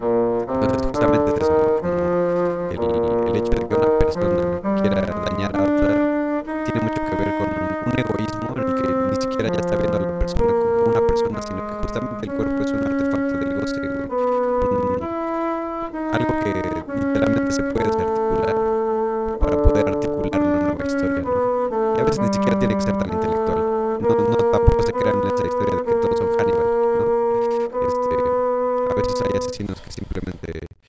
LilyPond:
\new Staff \with { instrumentName = "bassoon" } { \time 4/4 \tempo 4 = 65 ais,8 c8 d8 dis8 f4 ais,4 | dis8 f8 g8 gis8 d'4 dis'4~ | dis'4~ dis'16 c'4 f4 ais8.~ | ais16 gis4 cis'2 b8.~ |
b16 e'4 dis'4 cis'4 a8.~ | a4 d4 d'8 cis'8 b8 a8 | g4 a4 ais4 b4 | ais2 b2 | }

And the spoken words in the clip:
entonces justamente es eso, ¿no? Como el, el hecho de que una persona quiera dañar a otra tiene mucho que ver con un, egoísmo en el que ni siquiera ya está viendo a la persona como una persona, sino que justamente el cuerpo es un artefacto del goce, güey. algo que literalmente se puede desarticular para poder articular una nueva historia, ¿no? Y a veces ni siquiera tiene que ser tan intelectual. No, no tampoco se crean en esa historia de que todos son Hannibal, ¿no? Este, a veces hay asesinos que simplemente